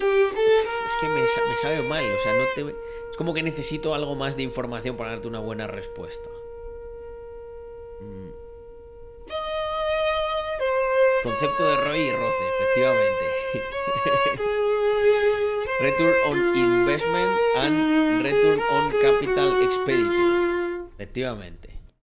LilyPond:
\new Staff \with { instrumentName = "violin" } { \time 4/4 \tempo 4 = 92 g'8 a'8 ais'2 c''4 | ais'1~ | ais'1~ | ais'2~ ais'16 dis''4.~ dis''16~ |
dis''16 c''4 cis''4 c''4.~ c''16~ | c''4 cis''4 gis'2 | c''4 f'4 ais'4 dis'4 | gis'8 ais'8 gis'8 fis'4 f'4. | }